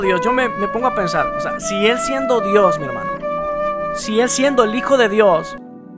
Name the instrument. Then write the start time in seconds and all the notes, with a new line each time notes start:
flute
0.02 B4
0.39 C#5
0.80 D5
1.61 E5
2.38 D5
2.79 C#5
3.21 D5
4.02 C#5